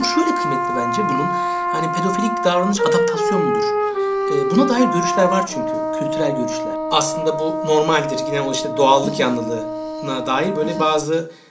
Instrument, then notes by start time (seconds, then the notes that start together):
trombone
0.00 F4
2.77 A#4
3.15 G#4
3.94 G4
4.74 F4
5.49 D#4